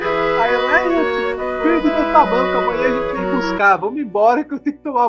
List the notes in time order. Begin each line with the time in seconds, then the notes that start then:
0.00 E3 G#4 B4 E5
0.44 B3 F#4 D#5
0.89 A#3 C#5
1.37 B3 B4 D#5
1.59 A#3
1.80 G#3 E4 E5
2.22 F#3 F#4 D#5
2.68 E3 C#5
2.74 G#4
3.15 F#3 F#4 A#4
3.38 E4